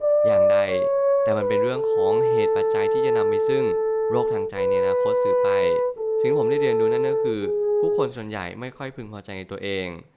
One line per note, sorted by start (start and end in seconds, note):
0.00 0.68 D5
0.68 1.38 C#5
1.38 1.72 B4
1.72 4.54 A4
4.54 5.95 B4
5.96 7.37 A4
7.40 8.10 G#4